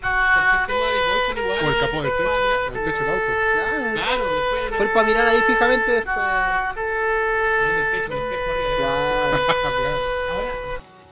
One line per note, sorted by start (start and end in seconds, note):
0.02 0.67 F#4
0.67 1.35 B4
1.35 2.02 A#4
2.03 2.70 B4
2.73 4.06 A4
4.06 4.70 B4
4.70 6.05 A4
6.05 6.73 F#4
6.76 8.09 A4
8.09 10.79 B4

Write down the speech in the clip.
Cualquier tema de Poison igual. O el capó del techo. O el techo del auto. Ya, Claro, después de la- fue para mirar ahí fijamente después... mirando el techo, el espejo arriba. de Claro. claro. Ahora,